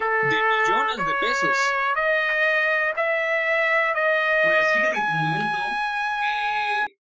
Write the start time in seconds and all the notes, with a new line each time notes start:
0.00 A4
0.97 C#5
1.94 D#5
2.96 E5
3.94 D#5
4.94 G#5